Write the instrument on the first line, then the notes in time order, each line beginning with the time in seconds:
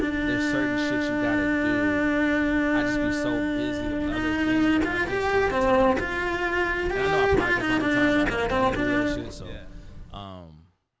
cello
0.00 D4
4.11 D#4
4.84 F4
5.07 G4
5.50 C4
5.99 F4
6.90 G4
7.40 F4
7.60 D#4
7.80 D4
8.29 A#3
8.50 C4
8.75 D4